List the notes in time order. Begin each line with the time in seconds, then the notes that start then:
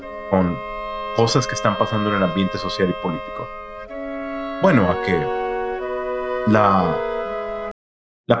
0.00 G#3 G#4 C5 D#5
3.86 C#4 C#5 E5
4.82 A#3 F#4 F#5
5.77 B3 B4 D#5
6.76 A#3 G#4 E5
7.24 G#3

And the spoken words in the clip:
Con cosas que están pasando en el ambiente social y político. Bueno, a que la, la